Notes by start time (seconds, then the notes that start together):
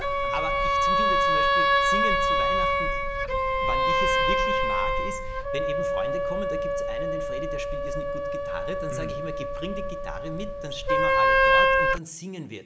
0.00 C#5
3.28 C5
5.42 C#5
10.87 C5